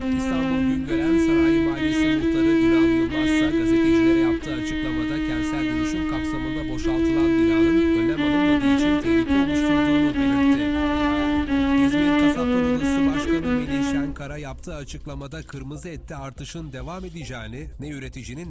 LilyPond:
\new Staff \with { instrumentName = "viola" } { \time 4/4 \tempo 4 = 136 c'2 e'2 | dis'4 e'2 dis'4 | e'2 dis'2~ | dis'2.~ dis'8 e'8~ |
e'2~ e'8 d'4 cis'8 | d'8 e'8 cis'8 d'4. cis'4 | d'2 cis'4 d'4 | b4 cis'8. d'16 e'8 b8 cis'4 | }